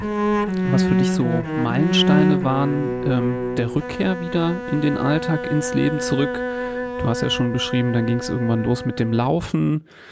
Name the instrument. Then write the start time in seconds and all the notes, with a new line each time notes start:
cello
0.00 G#3
0.47 F#3
1.22 E3
1.44 D#3
1.69 F#3
2.44 B2
3.79 B3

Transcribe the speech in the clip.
was für dich so Meilensteine waren, ähm, der Rückkehr wieder in den Alltag, ins Leben zurück? Du hast ja schon beschrieben, dann ging es irgendwann los mit dem Laufen.